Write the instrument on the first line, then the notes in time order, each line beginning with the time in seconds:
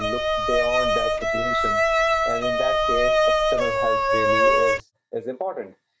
violin
0.00 D#5
1.21 E5
2.41 D#5
3.58 C#5